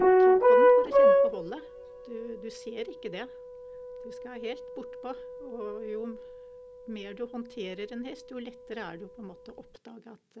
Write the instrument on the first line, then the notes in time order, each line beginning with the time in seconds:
horn
0.00 F#4
0.41 B4
0.91 C#5
1.33 B4